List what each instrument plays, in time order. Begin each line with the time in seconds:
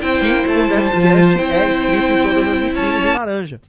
0.00 cello C4, viola E4, violin C5 G5
0.21 cello A#3
0.46 cello A3, violin A5
0.68 cello G3
0.92 cello F3, viola F4
1.37 cello C4, viola E4, violin G5
2.74 cello C#4, violin C#5 A5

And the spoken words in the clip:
que o Nerdcast é escrito em todas as vitrines em laranja.